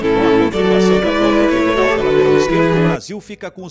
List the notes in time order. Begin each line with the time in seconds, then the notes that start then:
0.00 A2 C#4 E4 A4
0.52 F#3 F#4 A4 D5
1.01 G#3 E4 B4
1.48 A3 C#5
1.75 F#4 A4
1.89 G4
1.98 D3 F#4 B4
2.47 E3 E4 G#4
2.74 D4